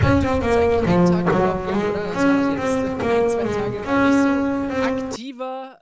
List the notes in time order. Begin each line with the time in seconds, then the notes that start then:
0.02 C#4
0.23 C4
0.41 A#3
0.85 F3
1.31 F#3
1.73 G#3
2.13 C#4
2.57 C4
3.01 A#3
3.44 G#3
3.84 C#4
4.69 C4